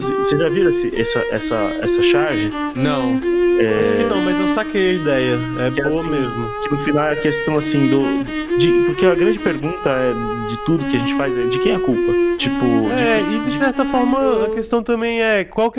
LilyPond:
\new Staff \with { instrumentName = "viola" } { \time 4/4 \tempo 4 = 131 g'4 f'4 ais'4 dis'4 | f'4 dis'8 d'8 c'4 f'4 | ais4 d'4 dis'2~ | dis'4 gis'2~ gis'8 ais'8~ |
ais'8 dis'4 cis'8 dis'8 f'4 fis'8 | f'8 dis'8 gis'2~ gis'8 cis'8~ | cis'8 fis'4. f'4 cis'4 | d'2 cis'4 a4 | }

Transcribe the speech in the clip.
você já viram esse, essa, essa, essa charge? Não. Acho que não, mas eu saquei a ideia. É Que boa assim, mesmo. Que no final é a questão, assim, do... De, porque a grande pergunta é, de tudo que a gente faz é de quem é a culpa? Tipo, de É, quem- e de de- certa forma a questão também é qual que